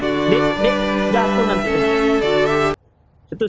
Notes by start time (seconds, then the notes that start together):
0.00 D3 D4 F#4 D5
0.56 G3 B4
1.13 E5
1.64 A3 C#4 A4
2.21 D3 F#4 D5
2.45 G4 E5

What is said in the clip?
dek dek jatuh nanti tuh. Itu